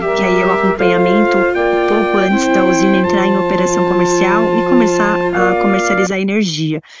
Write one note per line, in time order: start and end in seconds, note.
0.00 0.77 G3
0.00 0.76 G4
0.00 0.78 A#4
0.00 0.76 E5
0.77 1.53 A3
0.77 2.29 F4
0.77 1.53 C5
0.77 1.54 F5
1.53 2.29 A#3
1.53 2.29 D5
1.53 3.03 G5
2.29 3.05 C4
2.29 3.05 E4
2.29 5.34 C5
3.03 5.33 F3
3.03 6.07 F4
3.03 5.31 A5
5.32 6.07 A#3
5.32 6.07 D5
5.32 6.07 F5